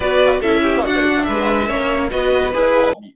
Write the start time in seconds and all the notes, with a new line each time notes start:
0.00 B3 F#4 B4 D5
0.40 C#4 E4 A4 E5
0.62 G4
0.82 D4 F#4 F#5
1.23 G#3 B4 E5
1.67 A#3 C#4 C#5
2.10 B3 F#4 B4 D#5
2.53 E4 G#4 B4